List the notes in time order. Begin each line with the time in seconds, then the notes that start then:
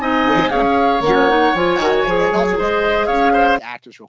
0.00 C4 D#4 D#5 G#5
0.49 C#4 G#4 C#5 F5
1.00 A#3 F#5
1.07 C#4
1.28 D#4
1.54 F3 F4 G#5
1.79 D#3 F#4
2.06 F3 G#4
2.33 F#3
2.58 G#3 C5 D#5
3.06 C#4 C#5 F5
3.33 C5